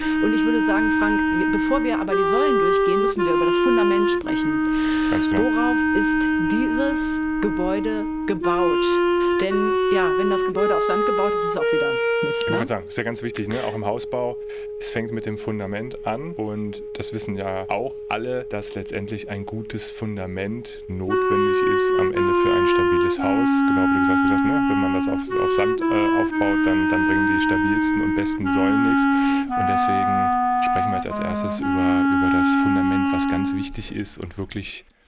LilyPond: \new Staff \with { instrumentName = "clarinet" } { \time 4/4 \tempo 4 = 57 dis'2 g'4 f'4 | dis'1 | f'4 fis'4 gis'4 ais'4 | gis'1~ |
gis'1 | fis'4 f'4 cis'2 | fis'8 e'8 dis'2 cis'4 | b4. gis8 cis'2 | }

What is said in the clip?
Und ich würde sagen, Frank, bevor wir aber die Säulen durchgehen, müssen wir über das Fundament sprechen. Ganz genau. Worauf ist dieses Gebäude gebaut? Denn ja, wenn das Gebäude auf Sand gebaut ist, ist es auch wieder Mist. Ich wollte ne? sagen, das ist ja ganz wichtig, ne? auch im Hausbau. Es fängt mit dem Fundament an und das wissen ja auch alle, dass letztendlich ein gutes Fundament notwendig ist am Ende für ein stabiles Haus. Genau wie du gesagt hast, ne? wenn man das auf, auf Sand äh, aufbaut, dann, dann bringen die stabilsten und besten Säulen nichts. Und deswegen sprechen wir jetzt als erstes über, über das Fundament, was ganz wichtig ist und wirklich